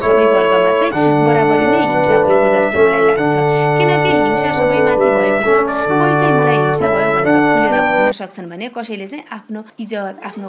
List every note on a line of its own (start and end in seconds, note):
0.00 0.92 A3
0.00 0.90 E4
0.00 0.91 C#5
0.00 0.92 C#5
0.91 1.35 D3
0.91 2.73 D4
0.91 1.82 A4
0.91 2.26 F#5
1.35 1.58 D4
1.61 1.83 C#4
1.82 2.05 B3
1.82 2.72 B4
2.06 2.26 A3
2.26 2.71 G3
2.26 3.16 E5
2.73 3.17 A3
2.73 3.16 C#4
2.73 4.53 A4
3.16 4.07 D3
3.16 5.42 D4
3.16 4.97 F#5
4.09 4.31 D4
4.32 4.54 C#4
4.53 4.74 B3
4.53 5.43 B4
4.74 4.96 A3
4.96 5.41 G3
4.96 5.67 E5
5.43 5.86 A3
5.43 5.89 C#4
5.43 7.69 A4
5.67 6.80 D5
5.86 6.76 D3
5.86 6.79 F#4
6.79 7.24 C#4
6.79 7.23 E4
6.79 7.25 E5
7.23 8.12 D4
7.23 7.68 D4
7.23 7.70 F#5
7.68 8.12 B3
7.68 8.12 B4
7.68 8.12 G5